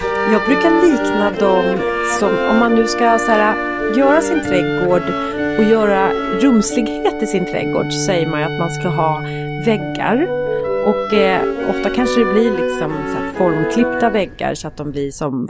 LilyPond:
<<
  \new Staff \with { instrumentName = "oboe" } { \time 4/4 \tempo 4 = 135 d''2 ais'4 c''4 | d''4 f''4 d''2~ | d''4 e''8 f''16 g''16 f''4 e''4 | fis''4 e''2 fis''4~ |
fis''1~ | fis''1 | e''2 fis''4 d''4 | b'4 a'4 gis'4 fis'4 | }
  \new Staff \with { instrumentName = "horn" } { \time 4/4 ais'4 a'4 g'4 f'4~ | f'1~ | f'4 ais'4 a'2~ | a'1~ |
a'1~ | a'2. b'4~ | b'4 a'8 g'8 fis'2~ | fis'2 e'2 | }
  \new Staff \with { instrumentName = "cello" } { \time 4/4 g'4 d'2 c'4 | ais4 c'4 d'2~ | d'2. cis'4 | d'4 cis'2 d'4~ |
d'1~ | d'1~ | d'4 cis'2 b4~ | b4 cis'4 b2 | }
  \new Staff \with { instrumentName = "tuba" } { \time 4/4 g4 fis4 g4 a4 | ais4 a4 ais2~ | ais8 a8 g4 d4 a4 | d'4 a2 d'4~ |
d'4 d2.~ | d2 d'8 cis'8 b8 a8 | g4 a4 ais4 b4~ | b4 fis4 gis8 a8 b4 | }
>>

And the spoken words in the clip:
jag brukar likna dem som, om man nu ska så här, göra sin trädgård och göra rumslighet i sin trädgård så säger man ju att man ska ha väggar. Och eh, ofta kanske det blir liksom så formklippta väggar så att de blir som